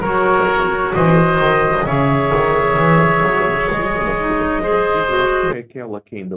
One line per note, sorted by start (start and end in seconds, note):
0.00 0.93 F#3
0.00 1.86 F#4
0.00 0.92 A#4
0.00 0.93 C#5
0.93 1.38 E3
0.93 1.85 C5
0.93 1.85 D#5
1.38 1.84 D#3
1.85 2.32 C#3
1.85 4.17 G#4
1.85 4.62 C#5
1.85 3.70 E5
2.34 2.77 D#3
2.77 3.22 E3
3.22 3.68 F#3
3.70 5.53 G#3
3.70 5.53 D#5
4.18 4.62 D#4
4.62 5.08 G#4
4.62 5.53 C5
5.08 5.53 F#4